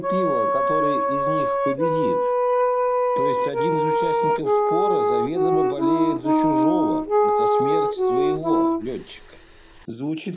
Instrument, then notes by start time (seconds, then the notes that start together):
saxophone
0.00 C#5
1.77 B4
3.51 A#4
4.40 G#4
5.30 F#4
5.74 E4
6.20 D#4
7.06 G#4
7.94 F#4
8.39 E4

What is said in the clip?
пива, который из них победит. То есть один из участников спора заведомо болеет за чужого, за смерть своего летчика. Звучит,